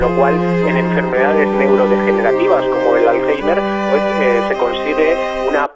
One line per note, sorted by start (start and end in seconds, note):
0.00 1.12 F3
0.00 0.55 F4
0.00 1.13 G#4
0.00 1.13 C5
0.59 1.14 D#4
1.13 2.25 G3
1.13 2.28 D4
1.13 3.38 G4
1.13 2.28 B4
2.25 3.38 C3
2.25 3.38 D#4
2.25 3.41 C5
3.38 4.53 G3
3.38 5.65 G4
3.38 4.51 B4
3.38 4.54 D5
4.53 5.66 C4
4.53 5.66 C5
4.53 5.66 D#5